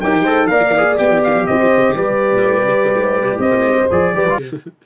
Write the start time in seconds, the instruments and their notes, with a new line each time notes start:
0.00 tuba D#4, trombone G4, horn A#4, trumpet G5
0.23 trombone A4, horn C5
0.47 tuba A#3, trombone A#4, horn D5, trumpet F5
0.77 trombone G#4
0.96 tuba B3, trombone G4, trumpet G5
1.24 trumpet F5
1.46 tuba C4, horn C5, trumpet D#5
1.93 tuba G3, horn B4, trumpet D5
3.38 tuba C4, horn C5, trumpet D#5
3.91 tuba F3, trombone G#4, trumpet D5
4.14 tuba G3, trombone G4, horn B4
4.29 trombone F4